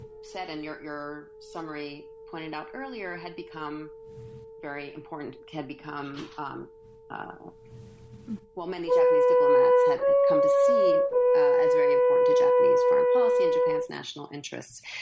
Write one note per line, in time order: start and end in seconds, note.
0.00 8.86 A4
8.86 9.97 B4
9.98 11.09 C#5
11.11 13.89 B4